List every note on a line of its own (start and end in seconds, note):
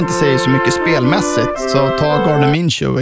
0.00 0.54 F3
0.00 1.55 F4
0.00 1.02 A4
0.00 1.02 C5
0.54 0.79 F4
0.79 1.01 D#4
1.01 1.52 D4
1.01 1.53 B4
1.01 1.55 D5
1.54 2.07 C4
1.54 2.07 G4
1.54 2.55 C5
1.54 2.06 E5
2.06 2.31 B3
2.06 2.55 A4
2.06 2.55 F#5
2.31 2.55 A3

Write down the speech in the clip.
inte säger så mycket spelmässigt, så ta Gardner Minshew